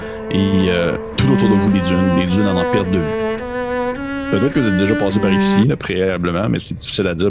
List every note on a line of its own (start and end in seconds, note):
0.00 1.13 A3
1.17 1.70 G3
1.70 2.27 C4
2.28 2.85 B3
2.85 3.38 A3
3.38 3.95 B3
3.95 4.52 C#4
4.52 5.09 D4
5.10 5.64 G3